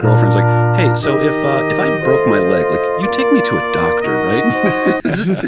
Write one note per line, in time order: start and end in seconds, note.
0.00 1.00 A#2
0.00 1.02 D4
0.00 1.00 F4
0.00 1.01 A#4
1.00 2.00 D#3
1.00 2.02 G4
1.00 1.99 A#4
1.00 3.01 D#5
1.99 3.03 A3
1.99 4.02 F4
1.99 2.99 C5
3.01 4.03 A#3
3.01 4.52 A#4
3.01 4.01 D5
4.01 5.00 D#4
4.01 5.00 F#4
4.01 5.00 D#5
4.52 5.00 C5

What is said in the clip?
girlfriend's like, "Hey, so if uh, if I broke my leg, like you take me to a doctor, right?"